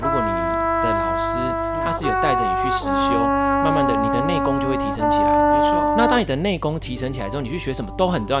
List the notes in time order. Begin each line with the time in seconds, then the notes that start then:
0.01 E4
2.02 F#4
2.82 C#4
4.98 D4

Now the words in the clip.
如果你的老师他是有带着你去实修，嗯、慢慢的你的内功就会提升起来。没错。那当你的内功提升起来之后，你去学什么都很重要。